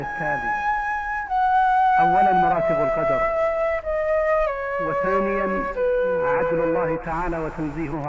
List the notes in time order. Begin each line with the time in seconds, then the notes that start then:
0.00 G#5
1.27 F#5
2.54 E5
3.83 D#5
4.46 C#5
5.74 B4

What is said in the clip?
التالية. اولا مراتب القدر وثانيا عدل الله تعالى وتنزيهه